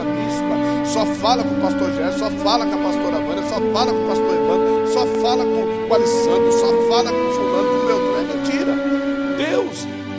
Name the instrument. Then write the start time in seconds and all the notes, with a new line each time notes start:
bassoon
0.00 D4
1.17 C#4
2.36 D4
3.54 A3
5.88 A#3
7.05 B3
8.26 C#4